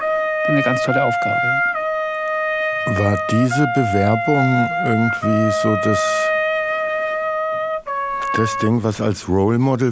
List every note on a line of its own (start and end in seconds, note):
0.00 0.87 D#5
0.87 1.74 F5
1.74 3.48 D#5
3.49 5.21 F5
5.21 7.82 D#5
7.86 8.73 C#5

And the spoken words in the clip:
eine ganz tolle Aufgabe. Ja. War diese Bewerbung irgendwie so das, das Ding, was als Role Model